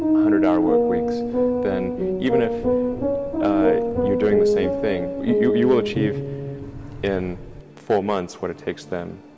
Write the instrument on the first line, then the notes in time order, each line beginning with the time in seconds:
tuba
0.00 D#4
0.66 A#3
1.32 B3
1.98 F#3
2.29 A#3
2.63 B3
3.00 C#4
3.33 D#4
3.61 A#3
3.95 B3
4.28 G#3
4.61 C#4
5.26 G#3
5.94 C#3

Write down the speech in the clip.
100 hour work weeks, then even if uh, you're doing the same thing, you, you will achieve in four months what it takes them